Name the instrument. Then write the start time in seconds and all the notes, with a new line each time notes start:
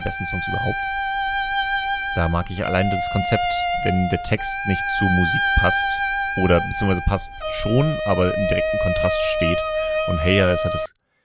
violin
0.00 G5
2.63 F5
4.36 G5
7.41 D#5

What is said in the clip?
besten Songs überhaupt. Da mag ich allein das Konzept, wenn der Text nicht zur Musik passt oder beziehungsweise passt schon, aber im direkten Kontrast steht. Und Hey ja ist halt das